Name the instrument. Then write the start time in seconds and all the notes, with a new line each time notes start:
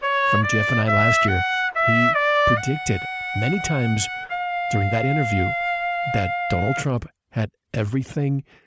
trumpet
0.01 C#5
0.43 D5
0.86 E5
1.27 F#5
1.75 E5
2.14 D5
2.56 F#5
4.29 F5